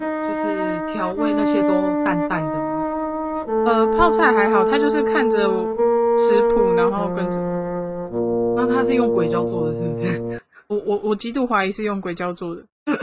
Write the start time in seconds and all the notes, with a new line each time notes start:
0.00 D#4
1.15 D4
2.30 D#4
3.46 A3
5.76 A#3
6.95 F3
8.09 A#2